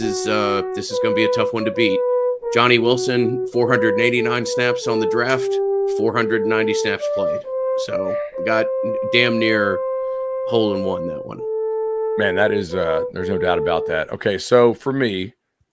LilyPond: \new Staff \with { instrumentName = "horn" } { \time 4/4 \tempo 4 = 137 fis'2 b'4. cis''8 | b'4. ais'8 fis'2 | b'4. a'8 b'4 a'4 | g'2 a'2 |
d''4 c''4 d''4 c''4~ | c''1~ | c''2 a'2~ | a'4 b'4 a'2 | }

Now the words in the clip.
is uh, this is going to be a tough one to beat. Johnny Wilson, 489 snaps on the draft, 490 snaps played. So got damn near hole in one that one. Man, that is uh there's no doubt about that. Okay, so for me,